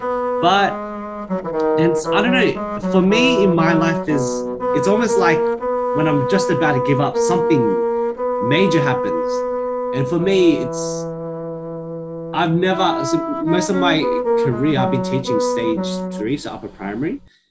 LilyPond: \new Staff \with { instrumentName = "bassoon" } { \time 4/4 \tempo 4 = 118 b4 gis4. fis16 e16 dis4 | e8 fis8 gis8 fis8 e4 fis4 | b,4 b4 ais4 b4~ | b2 ais2 |
b1 | e1~ | e4 e'4. dis'8 cis'8 b8 | ais8 gis8 fis4 b4 fis4 | }